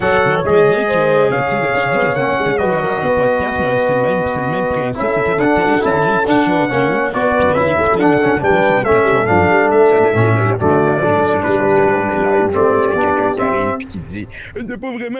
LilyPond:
<<
  \new Staff \with { instrumentName = "trumpet" } { \time 4/4 \tempo 4 = 139 fis''4 dis''2 f''4~ | f''4 fis''4 dis''2~ | dis''2.~ dis''8 e''8~ | e''8 fis''4 a''4 fis''4.~ |
fis''8 d''4 e''4 fis''4 g''8~ | g''8 e''4 f''4 e''4.~ | e''8 d''2 b'4.~ | b'4 d''2 e''4 | }
  \new Staff \with { instrumentName = "horn" } { \time 4/4 cis''2 c''4 cis''4~ | cis''2 b'8 ais'8 b'4~ | b'2.~ b'8 a'8~ | a'2. b'8 cis''8~ |
cis''8 b'4. a'4. b'8~ | b'8 a'2.~ a'8 | g'8 fis'4 a'4 g'4.~ | g'1 | }
  \new Staff \with { instrumentName = "trombone" } { \time 4/4 a'4 gis'2.~ | gis'4 cis'4 fis'2~ | fis'2.~ fis'8 e'8~ | e'8 d'4 e'4 d'4 cis'8~ |
cis'8 fis'4 e'4 d'8 cis'8 d'8~ | d'8 cis'4 d'2 cis'8~ | cis'8 a4 d'2~ d'8~ | d'4 c'4 d'4 c'4 | }
  \new Staff \with { instrumentName = "tuba" } { \time 4/4 fis4 gis2 cis4 | cis'8 b8 ais8 gis8 fis4 b4~ | b2.~ b8 cis'8~ | cis'8 d'4 cis'4 d'4 ais8~ |
ais8 b4 cis'4 d'4 g8~ | g8 a8 g8 f8 g8 a4 a,8~ | a,8 d4 fis4 g4.~ | g4 a4 b4 c'4 | }
>>